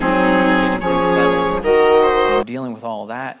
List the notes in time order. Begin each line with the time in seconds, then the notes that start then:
0.00 F#3 C4 D#4 G#4
0.79 F3 C#4 G#4 C#5
1.62 D#3 F#4 A#4 D#5
2.02 C5